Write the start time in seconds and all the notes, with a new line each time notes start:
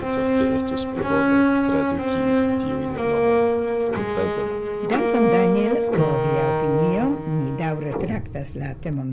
0.00 C4
1.02 C#4
1.98 C4
2.96 A#3
3.95 G#3
4.96 A#3
5.96 D#3